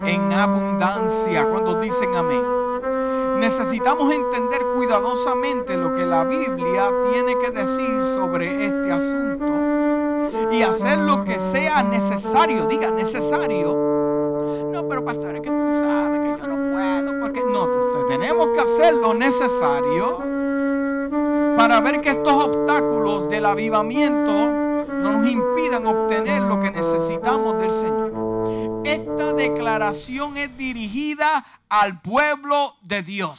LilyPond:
\new Staff \with { instrumentName = "bassoon" } { \time 4/4 \tempo 4 = 64 g4 a4 b4 c'4 | b2 c'4 b4 | c'4 cis'4 d'4 a8 g8 | fis8 g8 a4 d2~ |
d8 d'4 cis'4 b4 ais8~ | ais8 b4 cis'4 d'4 d8~ | d4. d'4 cis'8 b8 a8 | g8 e8 a4 a,4 d4 | }